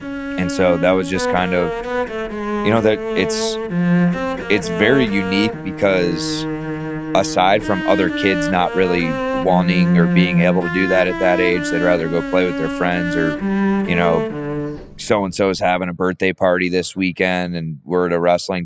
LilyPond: \new Staff \with { instrumentName = "cello" } { \time 4/4 \tempo 4 = 130 cis'2~ cis'8 b8 ais4 | b8 a8 gis4 a2 | f4 c'8 ais8 a4 ais4 | dis1~ |
dis8 dis'4 d'4 ais4 c'8~ | c'8 f2~ f8 f'4 | e'4 d'4 cis'2 | d'4 g4 a4 d4 | }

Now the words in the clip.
And so that was just kind of, you know, that it's, it's very unique because aside from other kids not really wanting or being able to do that at that age, they'd rather go play with their friends or, you know, so and so is having a birthday party this weekend and we're at a wrestling